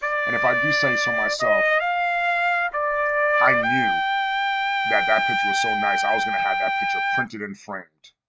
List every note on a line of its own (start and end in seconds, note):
0.01 1.38 D5
1.39 1.79 D#5
1.79 2.70 F5
2.73 3.62 D5
3.62 7.26 G5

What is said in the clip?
And if I do say so myself, I knew that that picture was so nice. I was going to have that picture printed and framed.